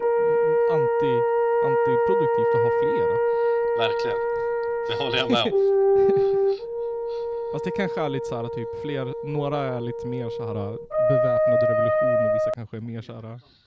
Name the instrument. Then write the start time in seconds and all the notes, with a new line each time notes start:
horn
0.00 A#4
5.50 G4
6.59 A#4
10.90 D#5